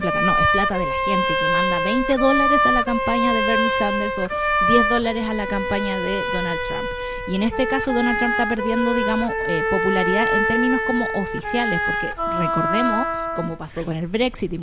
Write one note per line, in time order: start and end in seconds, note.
0.00 0.71 D5
0.72 2.15 C5
2.16 2.85 D5
2.85 4.28 C5
4.29 5.01 D5
5.02 7.51 B4
7.51 7.86 A4
7.87 8.57 G#4
8.57 9.27 B4
9.27 11.41 A4
11.43 12.14 G#4
12.17 13.59 E4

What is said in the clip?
plata. No, es plata de la gente que manda 20 dólares a la campaña de Bernie Sanders o 10 dólares a la campaña de Donald Trump. Y en este caso Donald Trump está perdiendo, digamos, eh, popularidad en términos como oficiales, porque recordemos, como pasó con el Brexit y un